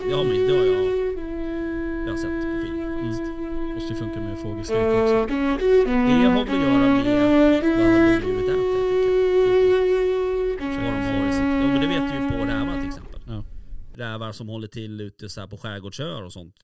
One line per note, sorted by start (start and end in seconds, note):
0.00 1.16 F#4
1.16 4.68 E4
4.68 5.27 A3
5.29 5.58 C#4
5.59 5.85 F#4
5.85 6.44 B3
6.48 7.04 C#4
7.04 7.61 D4
7.61 8.20 E4
8.21 10.57 F#4
10.59 12.94 C#4